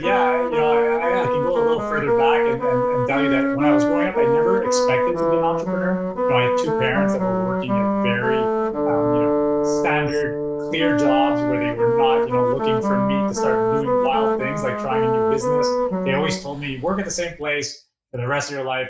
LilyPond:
\new Staff \with { instrumentName = "bassoon" } { \time 4/4 \tempo 4 = 117 b4 ais4 b4 ais8 gis8 | ais4 b4 cis'4 d'4 | ais4 b4 e4 fis4 | b4 a8 g8 fis4 g4 |
a4 d2.~ | d4 d'2 ais4 | b8 a8 g4 a4 b8 a8 | gis4 a4 b4 fis4 | }